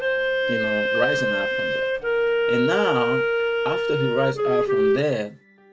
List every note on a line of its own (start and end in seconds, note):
0.00 2.00 C5
2.02 4.35 A#4
4.35 4.67 G#4
4.67 4.99 G4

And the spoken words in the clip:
you know, rising up from death. And now, after he rise out from dead,